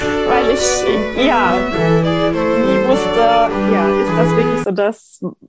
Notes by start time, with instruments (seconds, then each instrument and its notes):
0.00 double bass D4, viola F#4 A4, violin D5
0.28 double bass C#4
0.57 double bass B3, viola B4
0.86 double bass A3
1.14 double bass G#3, viola B3, violin E5
1.45 double bass F#3
1.71 double bass E3, viola E4 A4
2.03 viola G#4, violin D5
2.32 double bass A3, viola A4, violin C5
2.61 double bass G3
2.91 double bass F#3, viola D4, violin D5
3.49 double bass G3, viola G4, violin B4
4.06 double bass E3, viola G#4
4.35 viola B3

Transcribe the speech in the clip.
Weil ich, ja, nie wusste, ja, ist das wirklich so das,